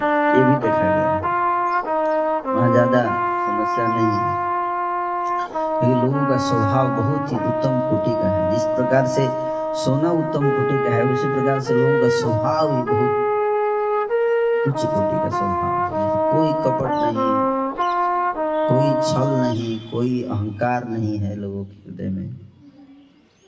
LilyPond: \new Staff \with { instrumentName = "trombone" } { \time 4/4 \tempo 4 = 98 d'4 dis'4 f'4 dis'4 | c'4 f'2.~ | f'4 dis'4 cis'2 | dis'1~ |
dis'4 gis'2 ais'4 | dis'4 gis'2 ais'4 | dis'4 f'4 dis'4. d'8 | c'4 f'4 dis'2 | }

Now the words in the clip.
ये भी देखा गया है। वहाँ ज़्यादा समस्या नहीं है। क्योंकि लोगों का स्वभाव बहुत ही उत्तम कोटि का है। जिस प्रकार से सोना उत्तम कोटि का है, उसी प्रकार से लोगों का स्वभाव ही बहुत उच्च कोटि का स्वभाव है। जैसे कोई कपट नहीं कोई छल नहीं, कोई अहंकार नहीं है लोगों के हृदय में।